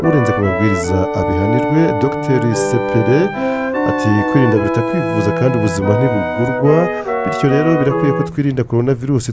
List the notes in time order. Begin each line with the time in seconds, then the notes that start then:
0.00 B3 F#4 B4 D5
0.42 C#4 E4 A4 E5
0.83 D4 F#5
2.08 D3
2.50 G3 B4 G5
3.32 C4 E4 C5
3.73 D4 F#4 A5
4.15 D#4 B4
4.56 E4 G#5
4.98 E3
5.80 B3 D#4 F#5
6.64 G#4 D#5
7.04 A#3 F#4 C#5 E5
7.47 B3 B4 D#5
7.87 E3 G#4 C#5